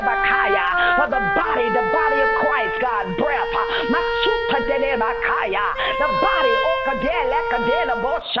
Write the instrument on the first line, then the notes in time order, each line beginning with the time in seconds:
oboe
0.00 G4
0.70 F4
1.11 G4
1.43 A4
2.86 A#4
5.74 C5
7.12 A#4